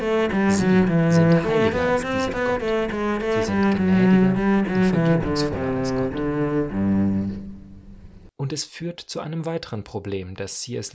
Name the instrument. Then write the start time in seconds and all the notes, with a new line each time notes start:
cello
0.00 A3
0.32 G3
0.58 F#3
0.88 E3
1.43 A3
1.72 B3
2.02 C4
2.32 B3
2.60 A3
2.91 G#3
3.20 A3
3.47 G3
3.77 F#3
4.35 G3
4.68 F#3
4.93 E3
5.24 D3
5.53 C3
6.12 D3
6.71 G2